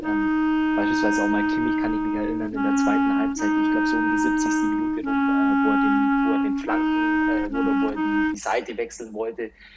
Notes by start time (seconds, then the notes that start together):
0.00 D#4
2.52 C#4
3.35 D#4
5.01 C#4
6.64 D#4
7.49 C#4
7.92 D#4